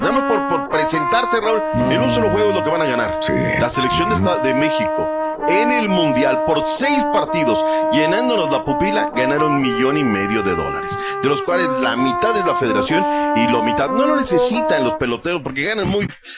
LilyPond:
\new Staff \with { instrumentName = "trombone" } { \time 4/4 \tempo 4 = 128 cis'4. dis'8 f'4 dis'4~ | dis'1 | f'4 dis'2~ dis'8 d'8~ | d'8 dis'2 d'4 dis'8~ |
dis'2~ dis'8 d'4 dis'8 | f'8 g'2.~ g'8~ | g'8 c'4 f'4. c'8 d'8~ | d'4. c'4 b8 dis'4 | }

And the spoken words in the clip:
Nada más por, por presentarse, Raúl. En un solo juego es lo que van a ganar. Sí. La selección de, esta- de México en el Mundial por seis partidos, llenándonos la pupila, ganaron millón y medio de dólares, de los cuales la mitad es la federación y la mitad no lo necesitan los peloteros porque ganan muy.